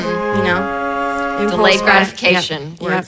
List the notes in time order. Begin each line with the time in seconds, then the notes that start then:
0.00 G#3 G#4 C5 G#5
0.53 C#4 C#5 F5
1.53 G#3 C5 D#5
1.81 F#4